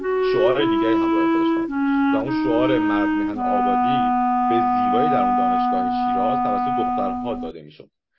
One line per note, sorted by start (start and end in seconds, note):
0.00 0.56 F#4
0.57 1.67 E4
1.67 2.23 C#4
2.23 3.33 D#4
3.33 7.49 B3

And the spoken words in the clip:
شعار دیگری همراه خودش خواهد داشت. و اون شعار مرد میهن آبادی به زیبایی در اون دانشگاه شیراز توسط دخترها داده می‌شد.